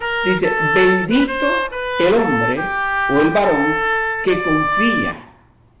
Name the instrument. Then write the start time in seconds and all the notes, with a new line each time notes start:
oboe
0.00 A#4
0.43 A4
1.10 B4
1.27 C5
1.71 B4
2.16 A4
2.56 G4
3.42 A4
4.29 D5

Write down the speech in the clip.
Dice, bendito el hombre o el varón que confía